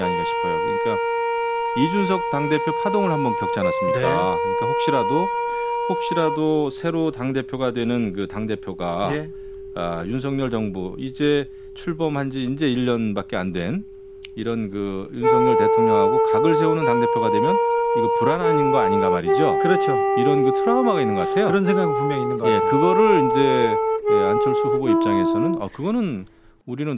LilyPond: \new Staff \with { instrumentName = "saxophone" } { \time 4/4 \tempo 4 = 75 ais'1~ | ais'8 c''8 ais'2. | g'1~ | g'1~ |
g'2. a'4~ | a'4 ais'2 a'4 | g'2. gis'4 | a'2 gis'4 e'4 | }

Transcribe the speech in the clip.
아닌가 싶어요. 그러니까 이준석 당대표 파동을 한번 겪지 않았습니까? 네. 그러니까 혹시라도 혹시라도 새로 당대표가 되는 그 당대표가 네. 아, 윤석열 정부 이제 출범한 지 이제 1년밖에 안된 이런 그 윤석열 대통령하고 각을 세우는 당대표가 되면 이거 불안한 거 아닌가 말이죠. 그렇죠. 이런 그 트라우마가 있는 것 같아요. 그런 생각은 분명히 있는 것 예, 같아요. 예, 그거를 이제 예, 안철수 후보 입장에서는 어 그거는 우리는